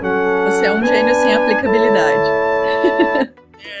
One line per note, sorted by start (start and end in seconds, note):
0.00 0.82 F#3
0.00 0.81 C#4
0.00 0.81 A4
0.00 0.81 F#5
0.81 1.63 B3
0.81 1.64 D4
0.81 1.62 B4
0.81 1.62 G#5
1.64 3.24 A3
1.64 3.24 E4
1.64 3.24 C#5
1.64 3.24 A5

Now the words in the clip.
Você é um gênio sem aplicabilidade.